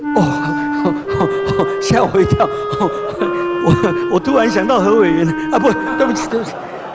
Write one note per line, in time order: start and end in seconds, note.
0.00 1.04 D4
1.04 2.09 G4
2.13 3.15 G#4
3.15 4.19 F4
4.19 4.71 D#4
4.75 5.22 D4
5.22 6.28 D#4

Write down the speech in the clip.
哦，吓我一跳！我我突然想到何委员啊，不，对不起，对不起。